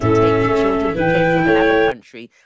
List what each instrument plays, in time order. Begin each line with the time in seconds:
0.00 tuba A2, viola C#4, clarinet A4, flute E5
0.46 tuba A3
0.94 tuba E3, viola E4, clarinet B4, flute G5
1.46 tuba A3, clarinet C#5